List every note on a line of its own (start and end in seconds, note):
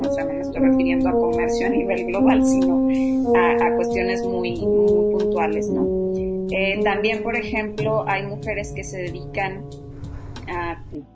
0.00 0.54 C#4
0.58 1.10 C4
1.10 2.17 A#3
2.18 3.24 C4
3.24 4.58 A#3
4.60 5.67 G#3
5.67 6.75 F#3
6.75 7.79 G#3
7.79 9.94 C#3